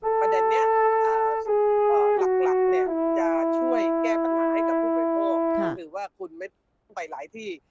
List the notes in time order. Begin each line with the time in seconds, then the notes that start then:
0.02 A4
1.46 G#4
2.18 F#4
2.87 E4